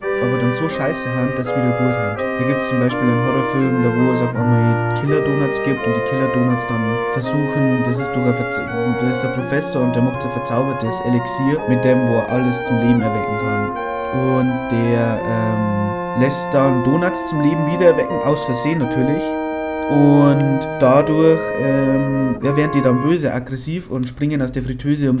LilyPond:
<<
  \new Staff \with { instrumentName = "trumpet" } { \time 4/4 \tempo 4 = 83 d''4 dis''4 f''4 dis''4 | d''4 c''4 ais'4 dis''4~ | dis''4 d''4 dis''4 f''4 | fis''4 gis''2 ais''4 |
gis''4 g''4 f''4 g''4~ | g''8 gis''8 a''2.~ | a''4 ais''4 g''2~ | g''4 dis''2 cis''4 | }
  \new Staff \with { instrumentName = "horn" } { \time 4/4 b'4 c''4 d''4 c''4 | ais'4 a'4 f'4 ais'4 | c''4 ais'4 gis'2 | ais'8 c''8 cis''2. |
c''4 ais'4 gis'4 cis''4 | c''1 | d''2 ais'2~ | ais'4 c''2 gis'4 | }
  \new Staff \with { instrumentName = "trombone" } { \time 4/4 g'2 gis'4 g'4 | f'4. dis'8 d'4 g'4 | f'2 dis'4 cis'4~ | cis'4. dis'8 f'4 fis'8 f'8 |
dis'4 cis'8 dis'8 f'2 | e'4 f'2.~ | f'2 dis'2~ | dis'2. f'4 | }
  \new Staff \with { instrumentName = "tuba" } { \time 4/4 g4 c'4 b4 c'4 | d'8 dis'8 f4 ais,4 g4 | a4 ais4 c'4 cis'4 | ais4 f4 cis4 fis4 |
gis4 ais8 c'8 cis'8 c'8 ais4 | c'4 f2 f'8 e'8 | d'8 c'8 ais4 dis'2 | dis4 gis2 cis4 | }
>>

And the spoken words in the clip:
aber dann so scheiße Hand, dass wieder gut Hand. Da gibt es zum Beispiel einen Horrorfilm, da wo es auf einmal Killer-Donuts gibt und die Killer-Donuts dann versuchen, das ist durch ein, das ist der Professor und der macht ein verzaubertes Elixier, mit dem wo er alles zum Leben erwecken kann. Und der ähm, lässt dann Donuts zum Leben wieder erwecken, aus Versehen natürlich. Und dadurch ähm, ja, werden die dann böse, aggressiv und springen aus der Fritteuse und